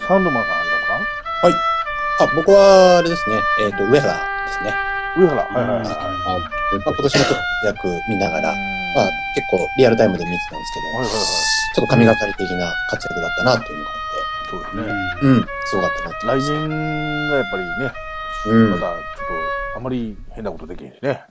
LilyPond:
\new Staff \with { instrumentName = "oboe" } { \time 4/4 \tempo 4 = 97 d''2 e''4 d''4 | c''4 d''4 g'2~ | g'4. dis''4 d''8 dis''8 f''8~ | f''8 g''2.~ g''8~ |
g''8 gis''8 ais''4 a''4 gis''4 | fis''4 f''4 dis''2 | f''8 dis''8 cis''4 dis''4 f''4~ | f''4 dis''2 cis''4 | }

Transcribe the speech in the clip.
サンドマンさんありますか？あ、僕は、あれですね、えっ、と、上原ですね。上原。はいはいはいはい。あまあ、今年のちょっと活躍見ながら、うんまあ、結構リアルタイムで見てたんですけど、はいはいはいちょっと神がかり的な活躍だったなっていうのがあって、そうですね。うんうん、すごかったなって来年がやっぱりね、うんまたちょっと、あまり変なことできへんしね。